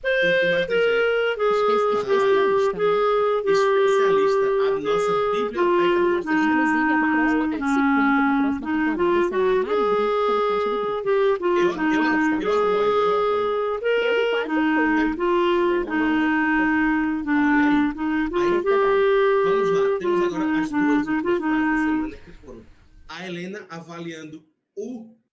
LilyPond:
\new Staff \with { instrumentName = "clarinet" } { \time 4/4 \tempo 4 = 87 c''4 ais'4 gis'4 g'4 | gis'4 g'2 gis'4 | f'4 dis'2 cis'4~ | cis'8 dis'8 f'8 fis'8 gis'2 |
g'8 f'8 dis'4 gis'2 | ais'4 dis'4 f'4 dis'4~ | dis'4 d'4 dis'8 f'8 g'4~ | g'4 f'8 dis'8 d'8 dis'16 f'16 dis'4 | }